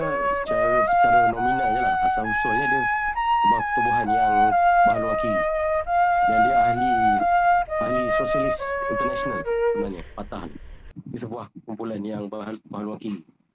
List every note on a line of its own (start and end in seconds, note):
0.00 0.45 C#5
0.46 0.87 D#5
0.87 1.32 F5
1.35 2.23 F#5
2.23 3.13 G#5
3.14 3.58 A#5
3.58 4.04 G#5
4.05 4.50 F#5
4.50 4.93 F5
4.93 5.83 D#5
5.85 6.75 F5
6.75 7.19 F#5
7.19 7.64 F5
7.67 8.57 D#5
8.58 9.44 C#5
9.44 9.89 A#4